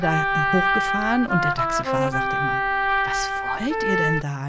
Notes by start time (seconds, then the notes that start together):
0.00 G4
1.28 F4
1.56 E4
1.84 C4
2.11 G4
3.69 A4